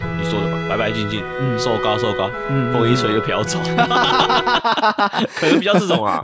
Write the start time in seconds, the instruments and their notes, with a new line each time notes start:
0.00 double bass E3, viola G#4, trumpet B4, oboe E5
1.16 double bass B3, viola F#4, oboe D#5
2.31 double bass G#3, viola G#4, oboe E5
2.88 double bass F#3
3.44 double bass E3, viola F#4, oboe F#5
4.05 double bass D#3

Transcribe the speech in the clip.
你说的嘛，白白净净，嗯瘦高瘦高，嗯风一吹就飘走，可能比较这种啊。